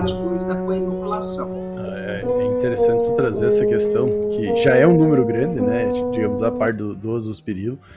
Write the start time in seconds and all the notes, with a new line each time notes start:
0.00 F#3
2.22 B3
2.75 A#3
3.35 G#3
4.45 A#3
5.58 B3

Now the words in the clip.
depois da coinoculação. Ah, é, é interessante trazer essa questão, que já é um número grande, né? Digamos, a par do, do azospirilo,